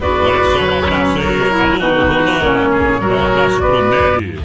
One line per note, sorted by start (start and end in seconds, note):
0.00 0.59 B3
0.00 0.87 F#4
0.00 1.20 B4
0.00 0.59 D5
0.59 1.78 F#3
0.59 1.79 C#5
0.87 1.17 C#4
1.20 1.50 F#4
1.20 1.79 A#4
1.50 1.79 E4
1.78 2.38 B2
1.78 2.40 D#4
1.78 2.69 F#4
1.78 2.40 B4
2.39 2.99 A#3
2.39 3.01 C#4
2.39 3.60 C#5
2.71 3.00 G#4
3.00 3.60 F#3
3.00 4.19 F#4
3.00 3.60 A#4
3.60 4.19 B3
3.60 4.19 B4
3.60 4.19 D5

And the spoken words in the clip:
Olha só, um abraço aí. Alô, Ronan. Mandar um abraço pro Nery